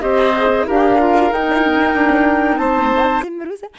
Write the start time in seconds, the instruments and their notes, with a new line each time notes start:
0.00 bassoon C4, clarinet G4, oboe C5, flute D#5
0.36 clarinet G#4
0.67 bassoon D4, clarinet G4, oboe A#4, flute F5
0.98 clarinet F4
1.31 bassoon D#4, clarinet D#4, flute G5
1.94 bassoon D4
2.57 bassoon C4, oboe C5, flute A5